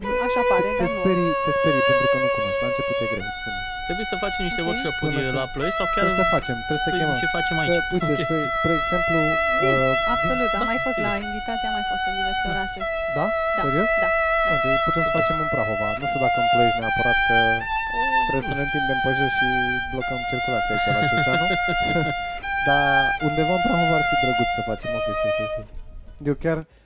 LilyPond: \new Staff \with { instrumentName = "violin" } { \time 4/4 \tempo 4 = 75 b'4 cis''2. | fis''2. e''4 | fis''2 e''2~ | e''2 fis''2 |
e''1 | f''4 g''4 a''4 g''4~ | g''4 f''2. | g''4 f''2 dis''4 | }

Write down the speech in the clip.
Nu. Așa pare, te, dar te nu. sperii, te sperii pentru că nu cunoști. La început e greu, îți spun eu. Trebuie să facem niște Ok. workshop-uri Până la când- ploi sau chiar Trebuie să facem, trebuie să te păi, chemăm. și facem aici. Că, uite, spre, chestii. spre exemplu... Vin, uh, absolut. Am Da, mai fost sigur. la invitație, am mai fost în diverse Da. orașe. Da? Da. Serios? Da. Da. Uite, putem Super. să facem în Prahova. Nu știu dacă în Ploiești neapărat că O, trebuie nu să ne știu. întindem pe jos și blocăm circulația aici la Cioceanu. Dar undeva în Prahova ar fi drăguț să facem o chestie, să știi. Eu chiar